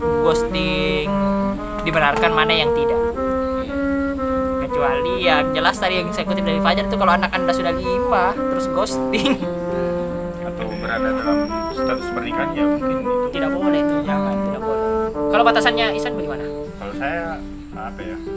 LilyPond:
\new Staff \with { instrumentName = "bassoon" } { \time 4/4 \tempo 4 = 115 ais4 fis4 g4 gis4 | a4 ais4 c'4 cis'4 | c'4 b4 c'4 gis4 | g2 c'4 b4 |
c'4 c4 f2~ | f4 c'8 d'8 e'8 c'8 f'8 e'8 | d'8 c'8 b8 cis'8 d'4 g4 | a4 d2. | }